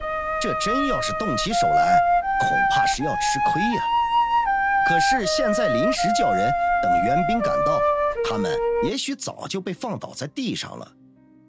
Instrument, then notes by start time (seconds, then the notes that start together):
flute
0.00 D#5
1.49 F5
2.21 G5
2.99 G#5
3.71 A#5
4.45 G5
5.21 D#5
5.96 F5
7.39 D5
8.15 A#4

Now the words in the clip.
这真要是动起手来，恐怕是要吃亏呀。可是现在临时叫人等援兵赶到，他们也许早就被放倒在地上了。